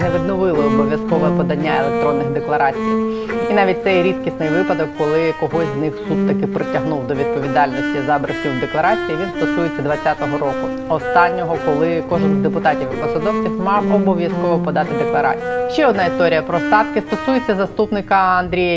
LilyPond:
\new Staff \with { instrumentName = "double bass" } { \time 4/4 \tempo 4 = 109 c'4 a4 f4 ais4~ | ais4 a4 ais4 c'4 | d'4 dis'4 gis4 g4 | c'4 ais8 c'8 d'4 e'4 |
f'4 d'4 dis'8 d'8 c'4 | b4 c'4 g4 c'8 ais8 | a4 g4 f4 ais4 | b4 c'4 d'4 dis'4 | }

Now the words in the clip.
не відновили обов'язкове подання електронних декларацій. І навіть цей рідкісний випадок, коли когось з них суд таки притягнув до відповідальності за брехню в декларації, він стосується 2020 року, останнього, коли кожен з депутатів і посадовців мав обов'язково подати декларацію. Ще одна історія про статки стосується заступника Андрія